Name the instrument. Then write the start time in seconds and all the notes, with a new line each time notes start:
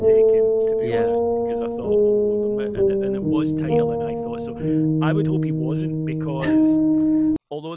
tuba
0.00 A3
0.90 A#3
1.83 G#3
2.76 G3
3.21 D#3
3.68 A#3
4.59 D#3
6.44 D#4